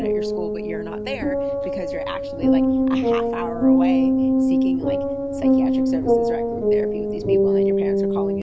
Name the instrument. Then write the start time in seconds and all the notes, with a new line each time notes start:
tuba
0.00 G#3
1.21 C#4
2.42 C4
3.02 A#3
3.60 C4
4.82 C#4
5.42 C4
6.05 A#3
6.60 G#3
7.25 G3